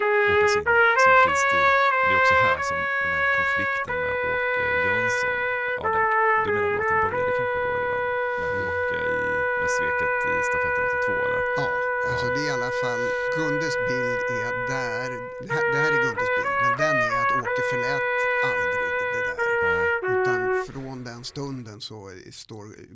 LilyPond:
\new Staff \with { instrumentName = "trumpet" } { \time 4/4 \tempo 4 = 93 gis'4 ais'8 c''8 cis''4 c''4 | cis''2 b'2~ | b'4 a'4 gis'8 a'8 b'4~ | b'1~ |
b'1~ | b'1 | ais'4 b'8 cis''8 dis''8 cis''8 b'4~ | b'2 ais'4 fis'4 | }